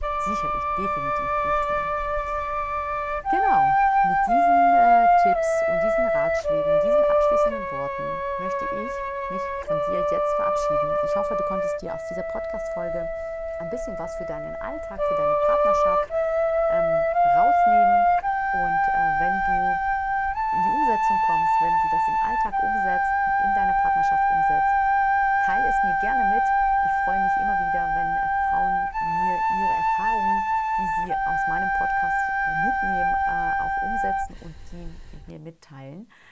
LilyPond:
\new Staff \with { instrumentName = "flute" } { \time 4/4 \tempo 4 = 56 d''2. g''4 | f''4 e''4 d''4 cis''4~ | cis''4 d''2 e''4~ | e''2 d''4 e''4 |
f''4 g''2 a''4~ | a''4 g''2.~ | g''2. a''4~ | a''4 g''2. | }